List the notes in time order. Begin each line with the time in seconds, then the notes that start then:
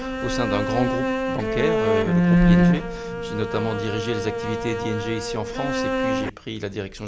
0.00 C4
1.40 A3
2.05 F3
2.77 A#3
5.54 C4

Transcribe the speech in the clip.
au sein d'un grand groupe bancaire, le groupe ING. J'ai notamment dirigé les activités d'ING ici en France et puis j'ai pris la direction